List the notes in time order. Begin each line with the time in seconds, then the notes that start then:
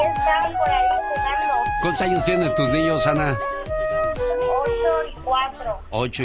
0.00 G#5
0.52 F#5
0.98 G#5
1.95 F#5
2.19 E5
2.43 D#5
3.16 C#5
3.67 D#5
4.16 B4
4.61 A#4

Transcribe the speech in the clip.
están por ahí jugando. ¿Cuántos años tienen tus niños, Ana? Ocho y cuatro. Ocho